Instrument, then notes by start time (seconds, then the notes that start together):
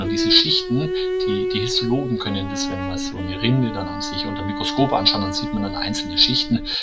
viola
0.03 E4
0.45 F#4
2.24 C#4
3.16 D4